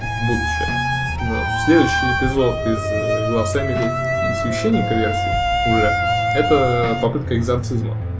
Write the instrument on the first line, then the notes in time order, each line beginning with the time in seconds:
violin
0.00 G#5
1.18 G5
2.39 D#5
3.57 E5
4.72 F5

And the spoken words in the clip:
в будущее. В следующий эпизод из э, глаз Эмили и священника версии уже это попытка экзорцизма